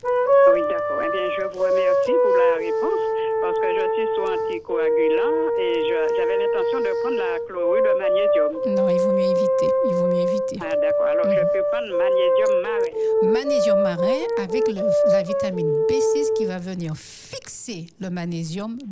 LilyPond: \new Staff \with { instrumentName = "horn" } { \time 4/4 \tempo 4 = 116 b'8 cis''8 d''2 cis''4 | b'4 a'2.~ | a'4 ais'2.~ | ais'2~ ais'8 c''4 d''8~ |
d''8 c''2.~ c''8~ | c''8 d''2~ d''8 c''4~ | c''8 ais'8 a'4 d''4 c''8 ais'8 | a'8 d''4 cis''8 a'2 | }